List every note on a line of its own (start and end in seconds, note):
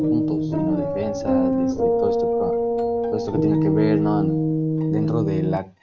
0.00 0.50 D#3
0.52 0.74 D#4
0.74 1.25 C#4
1.25 1.76 C4
1.78 3.29 A#3
3.33 5.57 D#3